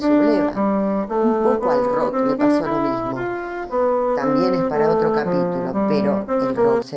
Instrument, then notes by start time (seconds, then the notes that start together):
bassoon
0.00 D4
0.55 G3
1.08 A3
1.59 B3
2.11 C4
2.37 D4
2.63 E4
3.15 F4
3.69 B3
4.19 C4
4.71 A3
5.23 F3
5.72 G3
6.27 C4
6.55 A#3